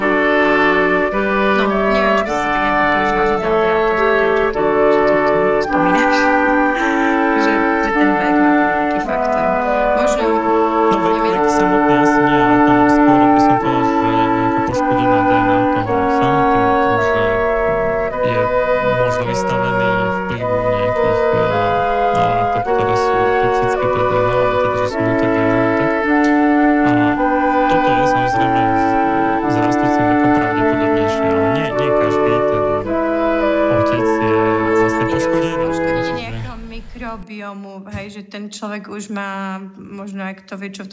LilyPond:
<<
  \new Staff \with { instrumentName = "flute" } { \time 4/4 \tempo 4 = 53 d''4. e''8 fis''4 e''4 | d''4 g''2 fis''4 | e''8 d''8 cis''4 fis''4. g''8 | a''4 g''4 fis''4 e''4 |
dis''4 cis''4 dis''4 f''4 | fis''4 d''4 e''4 fis''4 | g''2 fis''4 e''4 | d''4 e''8 d''8 cis''4 b'4 | }
  \new Staff \with { instrumentName = "oboe" } { \time 4/4 a'4 b'8 cis''8 d''4 cis''4 | a'4 g'4 a'2 | b'4 a'2.~ | a'4 b'4 cis''2 |
b'4 ais'4 b'2 | cis''4 b'4 a'2 | b'4 a'2.~ | a'4 b'4 a'4. gis'8 | }
  \new Staff \with { instrumentName = "clarinet" } { \time 4/4 fis'4 g'4 a'4. g'8 | fis'4 d'4 e'4 d'4 | b4 e'4 d'2 | e'4 d'4 cis'4 fis'4~ |
fis'2. gis'4 | fis'2 e'4 d'4~ | d'4 e'4. d'4 cis'8 | fis'4 e'2. | }
  \new Staff \with { instrumentName = "bassoon" } { \time 4/4 d'4 g4 d4 a4 | d4 b4 cis'4 d'4 | gis4 a4 d4 d'4 | cis'4 b4 ais2 |
b4 fis4 b8 ais8 gis4 | ais4 b4 cis'4 d'4 | b4 cis'4 d'4 a4 | d4 gis4 a4 e4 | }
>>